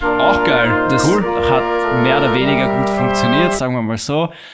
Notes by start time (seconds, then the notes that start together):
0.00 A#2 D4 F4 A#4
0.60 D#4 C5
1.19 A#3 F4 A#4 D5
1.81 A3
2.39 G3 G4 E5
2.96 C5